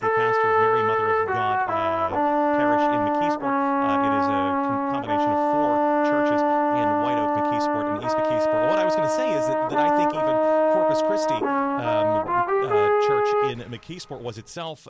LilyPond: \new Staff \with { instrumentName = "trombone" } { \time 4/4 \tempo 4 = 142 a'2. fis'4 | e'4 d'2. | cis'1 | d'1~ |
d'2. dis'4~ | dis'2. d'4 | dis'2. cis'4 | dis'4 f'8 g'8 gis'2 | }